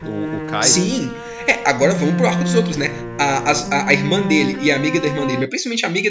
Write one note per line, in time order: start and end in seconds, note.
0.01 0.87 D#3
0.87 1.78 A#3
1.80 2.71 F3
2.75 3.63 A#2
3.63 4.54 G3
4.56 5.45 C4